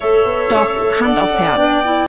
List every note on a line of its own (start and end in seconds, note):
0.00 0.24 A3
0.00 1.56 A4
0.00 1.03 C#5
0.00 1.04 E5
0.24 0.51 B3
0.52 0.78 C#4
0.80 1.04 A3
1.03 1.30 D4
1.03 2.06 D5
1.03 1.56 F#5
1.30 1.55 C#4
1.55 2.06 B3
1.55 1.82 D4
1.55 2.06 G5
1.84 2.06 E4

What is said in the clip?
Doch Hand aufs Herz.